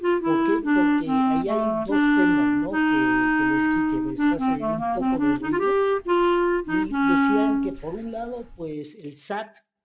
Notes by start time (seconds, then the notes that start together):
0.00 F4
0.20 E4
0.62 D4
1.03 C4
1.45 A3
1.88 D4
2.69 D#4
4.14 D4
4.36 C4
4.58 A3
4.78 A#3
4.98 C4
5.16 D4
5.40 D#4
5.51 F4
5.59 G4
6.05 F4
6.64 D#4
6.90 C#4